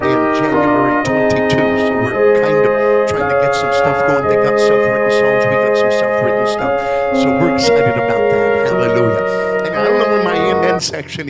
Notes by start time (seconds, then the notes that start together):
0.00 D#4 G4 A#4 D#5
0.52 D4 F4
1.03 C4 D#4 G#4
2.11 G#3 G#4 C5
3.16 C#4 C#5 F5
4.22 G#3 C5 D#5
6.58 C#4 C#5 F5
7.10 C4
7.62 A#3 A#4
8.14 G#3
8.70 F#3 D#5
9.73 G#3 G#4 C5
10.28 F#4 A#4